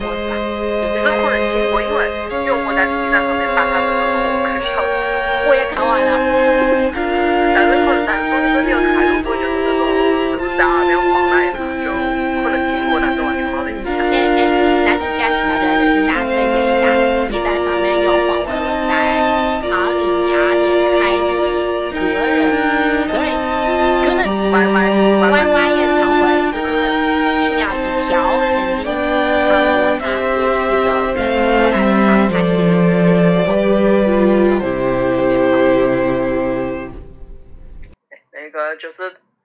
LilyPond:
<<
  \new Staff \with { instrumentName = "violin" } { \time 4/4 \tempo 4 = 52 dis''2 f''2 | g''4 gis''4 f''4 g''8 gis''8 | ais''4 a''4 g''2 | f''4 g''4 f''4 ais''4 |
a''4 ais''2 g''4 | a''4 ais''4 a''4 g''4 | a''4 g''4 e''4 f''8 e''8 | d''2 c''2 | }
  \new Staff \with { instrumentName = "violin" } { \time 4/4 c''2 cis''2~ | cis''4 c''4 ais'2 | c''1 | ais'2 c''4 d''4 |
dis''4 d''2 ais'4 | dis''4 d''2 ais'4 | c''4 d''4 c''2~ | c''4 b'4 g'2 | }
  \new Staff \with { instrumentName = "viola" } { \time 4/4 gis'1 | ais'4 dis'4 f'4 dis'8 f'8 | g'4 f'4 e'2 | f'4 dis'4 c'4 f'4 |
dis'4 f'2 dis'4~ | dis'8 f'8 g'4 f'4 dis'4~ | dis'4 d'4 g'4 c'4 | a'4 g'8 f'8 e'2 | }
  \new Staff \with { instrumentName = "cello" } { \time 4/4 gis2 cis'4 c'4 | ais4 c'4 d'4 dis'4 | e'4 f'4 c'2 | d'4 dis'4 a4 ais4 |
c'4 ais2 dis'8 d'8 | c'4 g4 d'4 dis'4 | c'4 b4 c'4 a8 g8 | f4 g4 c2 | }
>>